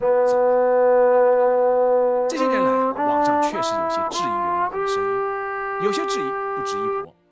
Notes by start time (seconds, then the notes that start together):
0.00 B3
2.35 C4
2.96 D4
3.52 E4
4.12 F4
4.72 G4